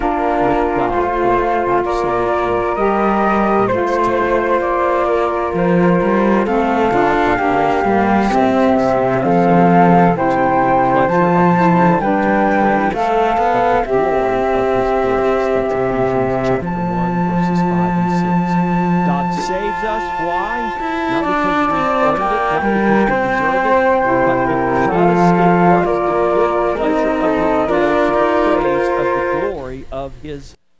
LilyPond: <<
  \new Staff \with { instrumentName = "flute" } { \time 4/4 \tempo 4 = 65 ais'4 c''4 d''4 dis''4 | c''4 d''4 c''4 f''4~ | f''4 e''4 f''4 g''4 | a''4 g''4 f''4 e''4~ |
e''2 a''2~ | a''1 | g''2. f''4 | d''4 dis''4 d''4 c''4 | }
  \new Staff \with { instrumentName = "flute" } { \time 4/4 f'2 ais'2 | c''4. ais'4. a'4 | g'2 a'4 c''4~ | c''4 b'4 c''2~ |
c''1~ | c''2. d''4~ | d''8 ais'8 c''4. ais'8 a'4 | ais'4. a'8 ais'2 | }
  \new Staff \with { instrumentName = "saxophone" } { \time 4/4 d'4 f'2 g'4 | f'2. c'8 f'8 | d'8 ais8 c'2 e'4 | f'8 e'8 d'4 a'4 g'4~ |
g'2 f'2~ | f'1~ | f'2 e'4 f'4~ | f'4 dis'4 f'2 | }
  \new Staff \with { instrumentName = "cello" } { \time 4/4 ais4 a4 ais4 g4 | a4 ais4 f8 g8 a8 d'8 | ais8 g8 c'8 c8 f4 c4 | f4 g4 a8 b8 c'4~ |
c'4 c4 f2~ | f4 f'4. e'8 d'8 c'8 | ais8 g8 c'4 c4 f4 | ais4 c'4 d'8 dis'8 f'4 | }
>>